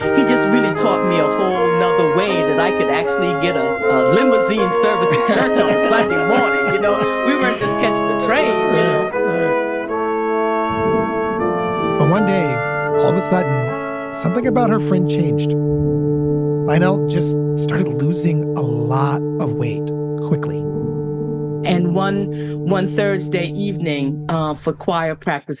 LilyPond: <<
  \new Staff \with { instrumentName = "trumpet" } { \time 4/4 \tempo 4 = 79 ais'4 gis'4 cis''4 dis''4 | f''2 cis''4 dis''4 | f''4 dis''4 cis''4 dis''4 | b'4 cis''2 d''4 |
f''4 e''2 fis''4~ | fis''1~ | fis''1~ | fis''1 | }
  \new Staff \with { instrumentName = "horn" } { \time 4/4 g'4 dis'4 ais'4 gis'4~ | gis'8 ais'8 c''4 ais'4 gis'4~ | gis'4. fis'8 e'4 fis'4 | e'2. f'8 g'8 |
a'1~ | a'1~ | a'1~ | a'1 | }
  \new Staff \with { instrumentName = "trombone" } { \time 4/4 dis'4 c'4 f'4 dis'4 | cis'4 c'4 f'4 dis'4 | cis'4 c'4 gis4 a4 | b4 a2. |
d'2 cis'4 d'4~ | d'1~ | d'1~ | d'1 | }
  \new Staff \with { instrumentName = "tuba" } { \time 4/4 dis4 gis4 ais4 c'4 | cis'4 a4 ais4 c'4 | cis'4 gis4 cis4 fis4 | gis4 a2 f8 e8 |
d4 a2 d4~ | d1~ | d1~ | d1 | }
>>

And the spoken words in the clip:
he just really taught me a whole nother way that I could actually get a, a limousine service to church on a Sunday morning. You know, we weren't just catching the train, right, you know. Right. But one day, all of a sudden, something about her friend changed. Lionel just started losing a lot of weight quickly. And one one Thursday evening uh, for choir practice,